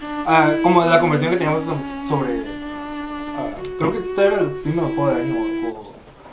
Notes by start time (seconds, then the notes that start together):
0.00 D4
0.27 E4
0.81 B3
1.36 C#4
2.45 D4
3.57 F#4
4.64 E4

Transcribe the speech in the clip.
ah, como la conversación que teníamos so- sobre. ah, creo que este era el mismo juego de año. O,